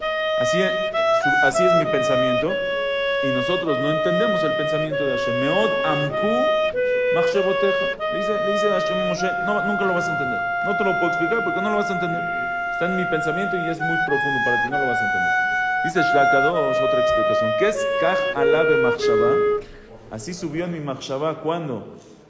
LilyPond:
\new Staff \with { instrumentName = "clarinet" } { \time 4/4 \tempo 4 = 98 dis''4. e''8 fis''8 e''8 dis''4 | cis''2 dis''2 | cis''2 dis''4 b'4 | cis''4 dis''2 f''4~ |
f''1~ | f''2~ f''8 fis''8 gis''4 | fis''2 f''4 dis''4~ | dis''4 cis''4 ais'4 gis'4 | }